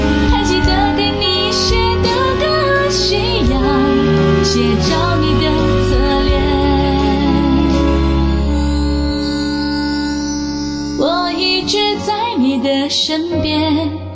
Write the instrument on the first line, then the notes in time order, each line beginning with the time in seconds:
clarinet
0.00 D4
1.21 F#4
3.58 G4
4.79 F#4
7.21 E4
8.43 D4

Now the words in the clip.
还记得给你写的歌，夕阳写照你的一直在你的身边，